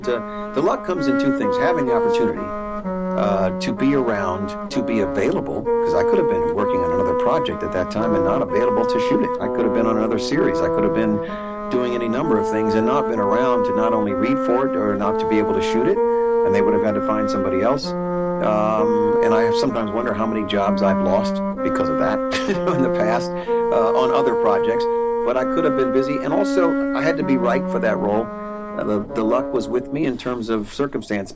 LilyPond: \new Staff \with { instrumentName = "bassoon" } { \time 4/4 \tempo 4 = 64 gis4 cis'8 b8 ais8 gis8 fis4 | gis4 cis4 ais4 b4 | gis8 e8 b4 b,4 e4 | gis4 a4 b4 c'4 |
a4 ais4 c'4 f4 | ais4 gis4 g4 c'4 | f4 ais2 c'4 | cis'4 fis4 gis4 cis4 | }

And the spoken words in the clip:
to, the luck comes in two things. Having the opportunity, uh, to be around, to be available, because I could have been working on another project at that time and not available to shoot it. I could have been on another series. I could have been doing any number of things and not been around to not only read for it or not to be able to shoot it, and they would have had to find somebody else. Um, and I sometimes wonder how many jobs I've lost because of that in the past uh, on other projects. But I could have been busy, and also I had to be right for that role. Uh, the the luck was with me in terms of circumstance.